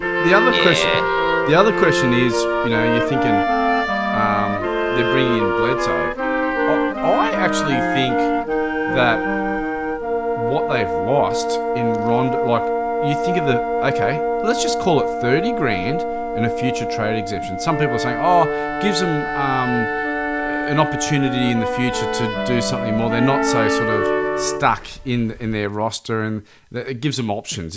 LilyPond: <<
  \new Staff \with { instrumentName = "flute" } { \time 4/4 \tempo 4 = 78 c''2. d''8 dis''8 | f''4 dis''2 d''4 | c''4 dis''4 f''4 g''4~ | g''4 f''2.~ |
f''1~ | f''1 | fis''1~ | fis''4 e''4. d''4. | }
  \new Staff \with { instrumentName = "oboe" } { \time 4/4 a'4 ais'4 a'4 ais'8 c''8 | d''2 c''4 ais'8 gis'8 | g'4 c''8 ais'8 gis'8 ais'4.~ | ais'1~ |
ais'1~ | ais'2. a'4~ | a'1 | b'2 a'2 | }
  \new Staff \with { instrumentName = "clarinet" } { \time 4/4 f'4 g'4 f'4. dis'8 | d'8 c'8 ais4 f'2 | dis'8 d'8 c'16 d'16 dis'4 d'8 dis'4~ | dis'4 d'2.~ |
d'1~ | d'1~ | d'1~ | d'2 cis'4 fis'4 | }
  \new Staff \with { instrumentName = "bassoon" } { \time 4/4 f4. e8 f4 ais4~ | ais8 a8 g4 a4 ais8 b8 | c'8 ais8 gis8 g8 f8 ais8 dis8 f8 | g8 dis8 ais2.~ |
ais1~ | ais2. d4~ | d2 d'4. cis'8 | b8 a8 g4 a4 d4 | }
>>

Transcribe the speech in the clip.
the other Yeah. question, the other question is, you know, you're thinking um, they're bringing in Bledsoe. I, actually think that what they've lost in Rondo, like you think of the okay, let's just call it thirty grand and a future trade exemption. Some people are saying, oh, gives them um, an opportunity in the future to do something more. They're not so sort of stuck in in their roster, and it gives them options